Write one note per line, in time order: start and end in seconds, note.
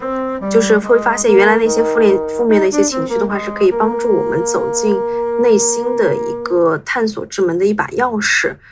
0.00 0.40 C4
0.40 0.81 G3
0.83 1.24 G#3
1.26 1.63 A#3
1.63 2.46 D#3
2.48 2.69 D#4
2.71 2.90 D4
2.90 3.08 C4
3.08 3.27 A#3
3.27 3.68 G#3
3.70 6.59 A#3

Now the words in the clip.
就是会发现，原来那些负面、负面的一些情绪的话，是可以帮助我们走进内心的一个探索之门的一把钥匙。